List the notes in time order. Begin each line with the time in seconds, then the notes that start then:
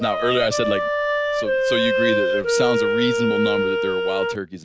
0.00 D#5
0.49 D5
1.44 C5
2.43 A#4